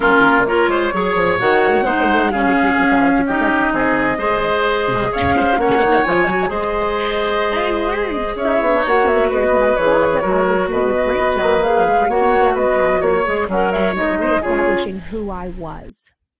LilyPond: <<
  \new Staff \with { instrumentName = "flute" } { \time 4/4 \tempo 4 = 129 ais'4 cis''2 fis''4~ | fis''4 f''2 dis''4~ | dis''2. f''4 | fis''4 gis''4 dis''2~ |
dis''2 e''4 fis''8 e''8 | dis''4 cis''2 dis''4~ | dis''4 f''4 fis''4 dis''4 | cis''4 fis''8 e''8 dis''4 cis''4 | }
  \new Staff \with { instrumentName = "oboe" } { \time 4/4 f'4 ais'8 c''8 cis''2 | c''4 gis'2 g'4 | gis'4 c''2 cis''8 c''8 | cis''2 c''2~ |
c''2 cis''2 | b'2 ais'4 b'4~ | b'2 cis''4 b'4 | cis''4 cis'8 cis''4 c''8 gis'4 | }
  \new Staff \with { instrumentName = "clarinet" } { \time 4/4 cis'4 f'4 gis'4 fis'4 | dis'4 cis'2 dis'4~ | dis'4 gis'2. | cis'8 dis'8 f'8 fis'8 gis'2~ |
gis'2. fis'4~ | fis'4 gis'4 fis'2~ | fis'4 gis'4 fis'2~ | fis'8 gis'8 ais'4 dis'4 f'4 | }
  \new Staff \with { instrumentName = "bassoon" } { \time 4/4 ais4. gis8 fis8 f8 dis4 | gis4 cis4 cis'2 | c'4 gis2 cis'4 | ais4 f8 fis8 gis2~ |
gis2 cis'8 b8 ais4 | b4 e4 fis4 b,4 | b8 ais4 gis8 ais4 b4 | ais8 gis8 fis4 gis4 cis4 | }
>>